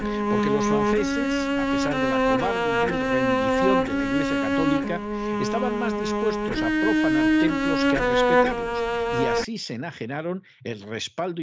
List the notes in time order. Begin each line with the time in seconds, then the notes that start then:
0.00 G#3
0.96 C#4
1.91 C4
2.39 A#3
2.89 C4
3.86 C#4
4.83 G#3
6.54 D#4
7.48 C#4
7.98 B3
8.46 A#3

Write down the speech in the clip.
Porque los franceses, a pesar de la cobarde y vil rendición de la Iglesia Católica, estaban más dispuestos a profanar templos que a respetarlos, y así se enajenaron el respaldo